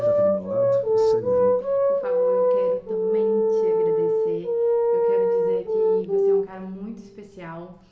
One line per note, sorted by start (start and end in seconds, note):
0.00 0.40 D5
0.44 0.83 C#5
0.83 1.22 A4
1.22 1.61 B4
1.61 2.00 C#5
2.00 2.81 B4
2.86 4.43 A4
4.43 5.64 A#4
5.65 6.05 A4
6.08 6.48 G4